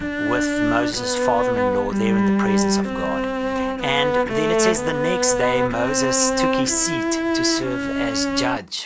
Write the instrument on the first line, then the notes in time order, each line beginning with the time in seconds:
cello
0.00 D4
0.95 B3
1.91 G3
2.84 C4
3.79 B3
4.29 A3
4.75 B3
5.71 C4
6.68 E4
7.62 C#4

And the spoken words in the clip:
with Moses' father in law there in the presence of God. And then it says the next day Moses took his seat to serve as judge